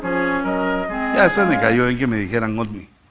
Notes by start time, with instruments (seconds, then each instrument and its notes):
0.00 bassoon F3, clarinet C#4, oboe G#4, flute C#5
0.43 bassoon F#3, oboe A#4, flute D#5
0.88 bassoon G#3, clarinet C4, oboe G#4
1.31 bassoon C#3, clarinet G#3, flute F5